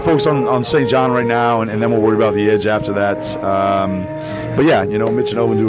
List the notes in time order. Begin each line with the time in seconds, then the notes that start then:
0.00 G#4
0.67 A#4
1.69 G#4
2.65 D#4
4.68 G#4
5.34 G4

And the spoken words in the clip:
focus on, on St. John right now, and, and then we'll worry about the edge after that. Um, but yeah, you know, Mitch and Owen do